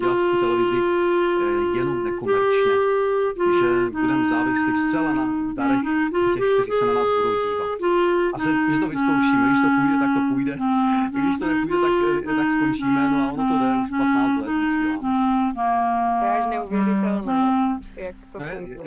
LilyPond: \new Staff \with { instrumentName = "clarinet" } { \time 4/4 \tempo 4 = 108 f'1 | g'2 f'4 dis'4~ | dis'2 cis'8 dis'8 f'8 g'8 | gis'2 f'4 dis'4 |
cis'2. c'4 | cis'8 dis'8 f'4 dis'4 cis'4 | c'4 cis'4 dis'4 c'4 | ais2 g4 c'4 | }